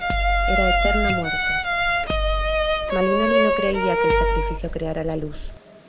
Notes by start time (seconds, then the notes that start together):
0.00 F5
1.23 F#5
1.64 F5
2.06 D#5
2.89 C#5
3.73 A#4